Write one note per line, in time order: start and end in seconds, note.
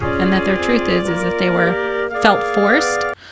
0.00 0.52 C#4
0.00 1.58 F4
0.00 1.05 G#4
0.00 2.09 D5
0.53 1.06 C4
1.06 2.64 A#3
1.06 2.11 A#4
1.59 2.11 G4
2.09 3.14 G#4
2.09 3.14 D5
2.09 3.14 F5
2.64 3.14 B3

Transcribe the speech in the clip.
and that their truth is is that they were felt forced